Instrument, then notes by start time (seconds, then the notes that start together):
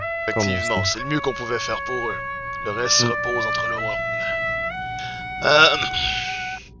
trumpet
0.00 E5
0.98 C#5
2.83 D5
3.77 E5
4.70 F#5